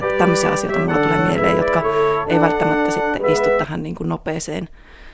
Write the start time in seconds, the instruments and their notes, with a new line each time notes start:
0.00 tuba G3, trombone G4, horn B4, trumpet D5
0.68 horn C#5, trumpet E5
0.87 tuba D3, trombone A4, horn D5, trumpet F#5
1.14 horn C#5
1.34 tuba G#3, trombone E4, horn B4, trumpet E5
1.60 trumpet D5
1.81 tuba A3, horn A4, trumpet C#5
2.26 tuba D4, trombone D4, trumpet F#5
3.18 tuba G#3, trombone B3, horn B4, trumpet E5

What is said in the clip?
Että tämmöisiä asioita mulla tulee mieleen, jotka ei välttämättä sitten istu tähän niin kuin nopeeseen